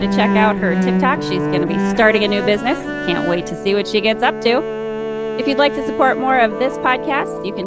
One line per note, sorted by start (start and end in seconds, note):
0.00 0.56 G3
0.56 1.12 F#3
1.15 1.67 D3
1.67 1.95 G3
1.99 2.24 A3
2.24 2.53 B3
2.55 2.83 C#4
2.84 3.39 D4
3.39 7.63 A3